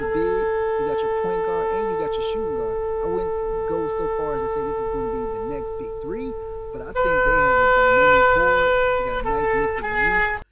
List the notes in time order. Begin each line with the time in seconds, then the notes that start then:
0.00 A4
6.95 B4
9.24 A4
9.81 G#4